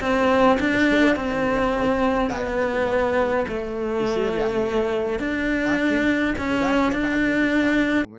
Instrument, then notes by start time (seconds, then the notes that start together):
cello
0.00 C4
0.60 D4
1.16 C4
2.30 B3
3.48 A3
5.19 D4
6.38 C#4
6.92 D4